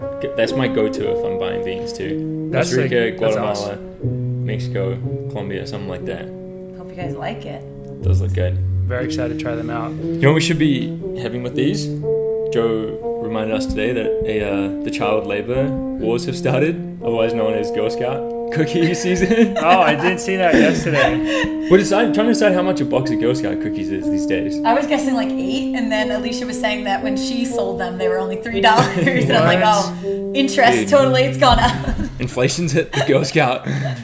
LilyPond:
\new Staff \with { instrumentName = "tuba" } { \time 4/4 \tempo 4 = 60 cis'8 c'8 ais4 dis8 f8 fis4 | b,4 cis4 fis4 cis4 | fis,4 dis4 e4 fis8 d8 | a4 ais8 c'8 a8 d'8 ais8 c'8 |
f4 ais2.~ | ais4 dis'4 d'4 dis'4 | d'4 c'4 b4 c'8 ais8 | a8 g8 f4 g4 c4 | }